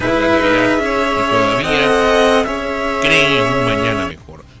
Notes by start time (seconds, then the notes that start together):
0.00 E4 G#4 B4 E5
0.40 D#4
0.78 C#4 C#5
1.62 C4 A4 D#5 F#5
2.44 C#4 G#4 C#5 E5